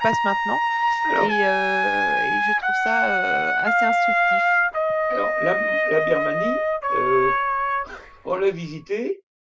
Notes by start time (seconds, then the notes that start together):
0.00 A#5
1.29 G#5
2.62 F#5
3.65 F5
4.73 D#5
6.82 C#5